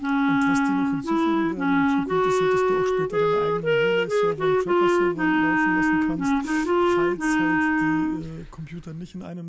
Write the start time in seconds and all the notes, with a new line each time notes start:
0.00 C#4
1.03 E4
1.56 C#4
2.06 F#4
3.09 G#4
3.62 A#4
4.07 G#4
4.37 F#4
4.64 F4
5.14 D#4
6.16 C#4
6.44 D#4
6.65 F4
7.17 D#4